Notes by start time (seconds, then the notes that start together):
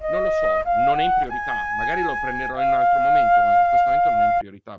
0.00 D#5
0.64 F5
0.92 F#5
1.29 G#5
2.55 F5